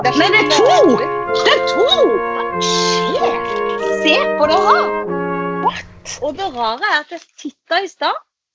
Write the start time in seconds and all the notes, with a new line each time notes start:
0.00 C#3 F4 G#4 C#5
1.26 A3 C5 F5
1.89 A#3 A#4 C#5
2.51 F3 A4 C5
3.15 A#3 A#4 C#5
3.49 G#3
3.79 G3 D#4 D#5
4.42 G#3 G#4 C5
5.05 F3 C#4 C#5